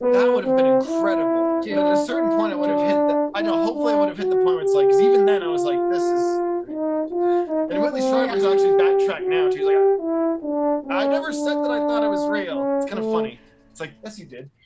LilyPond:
\new Staff \with { instrumentName = "horn" } { \time 4/4 \tempo 4 = 144 b4 c'4 e'2 | d'4 e'4 d'2 | e'4 d'4 fis'4 g'4~ | g'4 f'2. |
dis'4 f'4 dis'8 d'8 c'4 | g'2 fis'4 g'4 | e'4 d'4 cis'4 d'4~ | d'2 cis'4 a4 | }